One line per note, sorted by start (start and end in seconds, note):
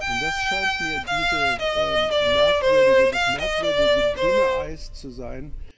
0.00 1.03 G5
1.07 1.58 F5
1.59 2.10 D#5
2.10 2.61 D5
2.61 3.12 C5
3.12 3.38 F5
3.39 3.63 D#5
3.63 4.14 D5
4.16 4.68 C5